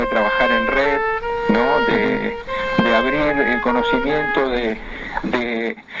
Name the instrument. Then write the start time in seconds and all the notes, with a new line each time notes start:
oboe
0.00 C5
0.82 A4
1.21 A#4
2.47 C5
3.26 G#4
3.66 A#4
4.07 G#4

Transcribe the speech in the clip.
de trabajar en red, ¿no? De, abrir el conocimiento, de,